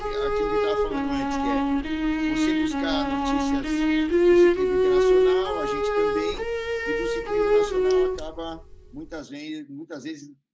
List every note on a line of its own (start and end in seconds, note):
0.00 0.90 G#4
0.90 1.81 C#4
1.84 2.71 D#4
2.71 3.62 C#4
3.63 4.09 D#4
4.10 4.55 F4
4.55 5.44 F#4
5.44 6.35 G#4
6.38 7.26 A#4
7.26 7.70 G#4
7.70 8.16 F#4